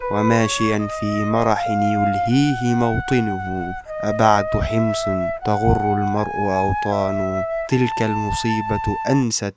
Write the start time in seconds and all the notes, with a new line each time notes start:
0.00 B4
0.37 C#5
0.77 D#5
1.54 F5
2.29 F#5
3.85 D#5
4.61 E5
5.39 F#5
6.15 G#5
6.91 E5
7.69 A5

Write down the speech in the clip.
وماشيا في مرح يلهيه موطنه أبعد حمص تغر المرء أوطان. تلك المصيبة أنست